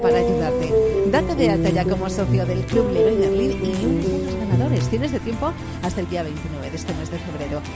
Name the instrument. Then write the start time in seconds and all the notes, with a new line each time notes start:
tuba
0.00 A#3
0.45 B3
0.69 A3
0.92 G3
1.12 F#3
1.36 E3
1.83 F#3
2.26 B2
2.72 B3
2.94 A3
3.14 G3
3.60 F#3
3.81 E3
4.01 F#3
4.50 B2